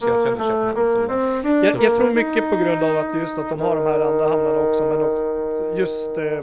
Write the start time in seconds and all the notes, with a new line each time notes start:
0.00 A#3
0.38 A3
0.74 A#3
1.08 C4
1.43 D4
1.77 A#3
2.13 D#4
3.57 D#3